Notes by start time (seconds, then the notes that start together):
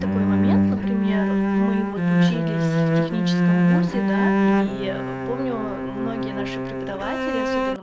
0.00 G2
0.82 G3
1.96 F3
2.32 E3
3.10 F3
3.92 G3
4.66 C3
7.01 C4